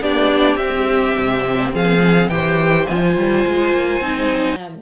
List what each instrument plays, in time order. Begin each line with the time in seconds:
0.00 cello B3, viola D4, violin G4 D5
0.56 cello C4, viola C4, violin E5
1.17 cello C3
1.73 cello F3, violin G#4 F5
2.29 cello E3, viola G4, violin C5 G5
2.87 cello F3, viola F4, violin G#5
3.16 cello G3
3.46 cello G#3
3.73 cello A#3
4.00 cello C4, viola D#4